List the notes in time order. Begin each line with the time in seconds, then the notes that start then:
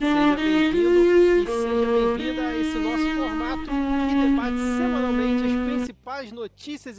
0.00 D4
0.37 D#4
0.73 F4
1.46 A#3
2.19 D#4
3.68 C#4
4.41 B3